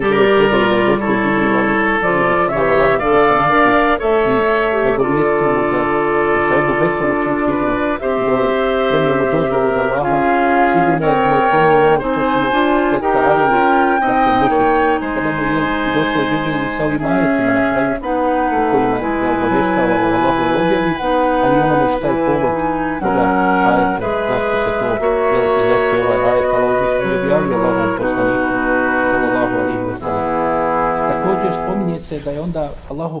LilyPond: <<
  \new Staff \with { instrumentName = "flute" } { \time 4/4 \tempo 4 = 60 d''4 cis''4 d''8 e''8 f''4 | e''4 d''2. | e''2 f''4 g''4 | gis''4 g''2 gis''4~ |
gis''4 e''4 fis''4 gis''4~ | gis''4 fis''4 gis''4 fis''4 | e''2 dis''4 cis''4 | b'2 gis'2 | }
  \new Staff \with { instrumentName = "oboe" } { \time 4/4 ais'4 a'4. cis''8 d''4 | cis''4 a'2~ a'8 b'8 | c''4. ais'8 gis'4 cis''4 | c''4 ais'4 dis''8 cis''8 c''4~ |
c''4 gis'4 b'2~ | b'2. ais'4 | b'4 cis''4. b'4 ais'8 | fis'2 e'2 | }
  \new Staff \with { instrumentName = "clarinet" } { \time 4/4 g'8 f'8 e'4 f'8 g'8 a'8 ais'8 | a'8. g'16 f'2. | g'2 f'4 ais'4 | dis'8 f'8 g'8 f'8 dis'2~ |
dis'4 cis'4 dis'4 e'4~ | e'4 dis'4 e'8 dis'8 cis'4 | gis'4 fis'2~ fis'8 e'8 | dis'2 b2 | }
  \new Staff \with { instrumentName = "bassoon" } { \time 4/4 g2 f8 e8 d8 d'8 | a4 d2 d'4 | c'2 cis'4 c'8 ais8 | c'8 d'8 dis'8 cis'8 c'8 ais8 gis4~ |
gis4 cis'4 b8 a8 gis8 fis8 | e4 b4 e4 fis4 | gis4 ais4 b4 fis4 | b,2 e2 | }
>>